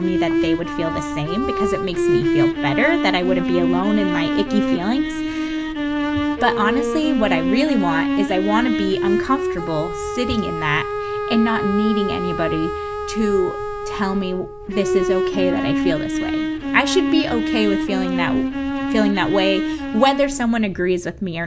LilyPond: \new Staff \with { instrumentName = "viola" } { \time 4/4 \tempo 4 = 94 e'4 d'4 g'4 f'8 e'8 | d'4 c'4 d'4 c'8 dis'8~ | dis'4 d'4 ais4 c'4 | cis'4 dis'4 f'8 fis'8 gis'4~ |
gis'1~ | gis'2. fis'4 | cis'4 dis'4 cis'4 dis'4 | c'4 cis'4 dis'4 cis'4 | }